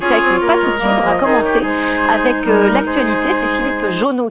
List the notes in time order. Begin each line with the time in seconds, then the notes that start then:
0.00 C#4 F4 G#4 C#5
0.22 C4
0.40 A#3 A#4
0.61 G#3
0.78 G3 A#3 D#5
1.02 F3
1.23 D#3 D#4 G#4
1.41 G4 C#5
1.62 G#3 G#4 C5
2.43 G3 A#4
2.84 G#3 G#4 C5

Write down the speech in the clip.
tech, mais pas tout de suite. On va commencer avec l'actualité. C'est Philippe Jauneau